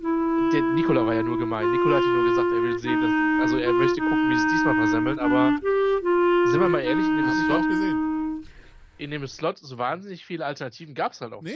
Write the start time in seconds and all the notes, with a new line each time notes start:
0.00 E4
1.59 F4
2.83 D#4
3.62 F4
3.96 D#4
5.19 D4
5.61 G4
6.01 F4
6.81 D#4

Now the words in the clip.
der Nikola war ja nur gemein. Nikola hat ihm nur gesagt, er will sehen, dass also er möchte gucken, wie sie es diesmal versemmeln, aber sind wir mal ehrlich, in dem ich Slot, auch gesehen. in dem Slot so wahnsinnig viele Alternativen gab es halt auch Nee.